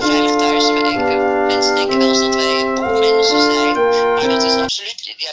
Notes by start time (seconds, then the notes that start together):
0.00 D4 F4 A4 F5
0.94 B3 D4 G4
1.88 C4 E5
2.81 A3 A4 F5
3.29 D4 F4
3.74 A#3 A#4 G5
4.21 C4 E4